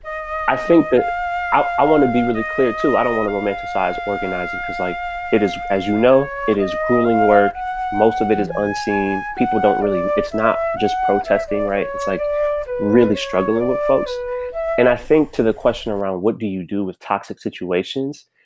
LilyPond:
\new Staff \with { instrumentName = "flute" } { \time 4/4 \tempo 4 = 128 dis''2 f''2~ | f''4 dis''2 f''4~ | f''1~ | f''4 cis''4 dis''4 f''4 |
fis''2 gis''2 | fis''4 d''4 e''4 fis''4 | e''8 d''8 cis''4 d''4 b'4 | cis''4 d''4 b'4 e''4 | }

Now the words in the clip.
I think that I, I want to be really clear too. I don't want to romanticize organizing because like it is, as you know, it is grueling work. Most of it is mm-hmm. unseen. People don't really, it's not just protesting, right? It's like really struggling with folks. And I think to the question around what do you do with toxic situations